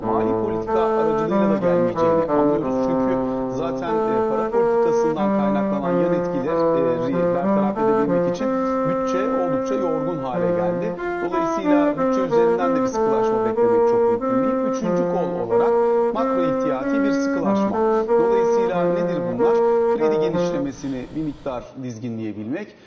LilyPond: \new Staff \with { instrumentName = "bassoon" } { \time 4/4 \tempo 4 = 93 a,4 a4 g8 f8 e8 d8 | c2 a4 ais4 | g4 f4 e4 f8 g8 | a8 f8 c'2. |
f4 f'8 e'8 d'8 c'8 ais8 c'8 | a4 ais4 c'4 f4 | ais4 c'4 cis'4 g8 a8 | ais4 f4 ais4 dis8 f8 | }